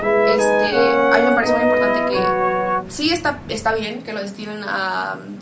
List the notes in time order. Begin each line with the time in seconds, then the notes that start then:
0.00 G#3 E4 B4 E5
0.37 D#4 G#5
0.70 A#3 C#4 C#5 F#5
1.41 B3 D#4 B4 D#5
1.78 E4
2.12 F#3 F#4 C#5